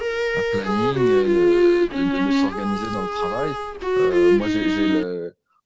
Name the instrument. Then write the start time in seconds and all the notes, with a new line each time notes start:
viola
0.00 A#4
0.64 G#4
0.95 F#4
1.25 F4
1.91 C#4
2.49 G#4
3.82 F#4
4.12 F4
4.39 D#4